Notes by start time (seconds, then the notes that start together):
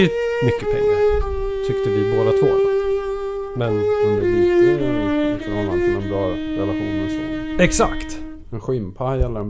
0.00 A#4
0.61 G#4
1.20 G4
3.64 G#4
4.20 F4
4.78 D4
5.39 D#4
5.69 F4
5.99 D#4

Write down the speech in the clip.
ju mycket pengar. Tyckte vi båda två då. Men Men det är lite i förhållande till en bra relation med sonen. exakt. En skinnpaj eller en